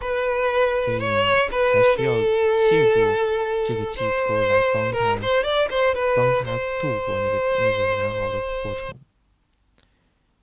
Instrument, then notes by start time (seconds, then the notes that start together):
violin
0.01 B4
0.99 C#5
1.51 B4
1.96 A4
3.96 C5
4.92 A#4
5.22 C5
5.43 D5
5.70 C5
5.94 B4
6.45 C5